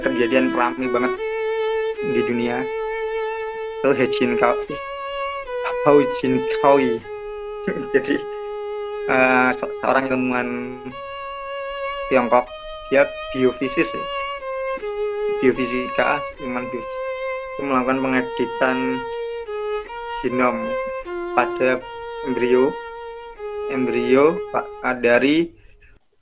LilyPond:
\new Staff \with { instrumentName = "violin" } { \time 4/4 \tempo 4 = 77 e'4 fis'8 a'4 gis'8 a'4~ | a'4 gis'4 cis''4 b'4 | a'4 gis'2.~ | gis'2 cis''2 |
dis''4. cis''4 c''8 gis'4 | cis''4 c''2 ais'4~ | ais'4 gis'8 ais'8 c''4 f'4 | ais'2 gis'2 | }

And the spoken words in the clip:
kejadian ramai banget di dunia itu Hejin Kaoi Jin Kaoi jadi uh, seorang ilmuwan Tiongkok. Dia biofisis ya. Biofisika ilmuwan biofisika. Itu melakukan pengeditan genom pada embrio. Embrio uh, dari